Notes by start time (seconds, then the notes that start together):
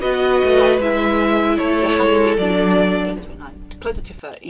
0.00 B3 F#4 B4 D#5
0.43 A3
0.78 G#3 E4 E5
1.57 A3 A4 C#5
2.00 G#3
2.37 F#3 D4 D5